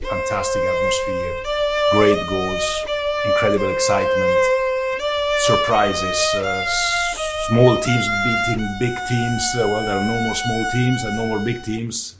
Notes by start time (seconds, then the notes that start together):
0.03 C5
1.44 D5
2.13 D#5
2.87 D5
3.57 C5
4.99 D5
5.70 D#5
6.43 F5
7.16 D#5
7.84 F5
8.58 F#5